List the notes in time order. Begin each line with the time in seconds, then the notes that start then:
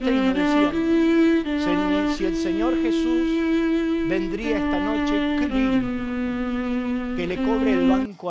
0.00 C4
0.35 D4
0.72 E4
1.44 D4
2.18 E4
4.43 D4
5.49 C4
5.81 B3
7.35 C4